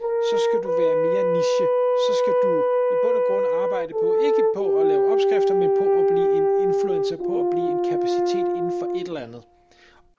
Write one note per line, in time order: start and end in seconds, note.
0.00 0.63 A#4
0.63 3.90 B4
3.91 4.56 A4
4.56 7.17 G4
7.19 9.14 F4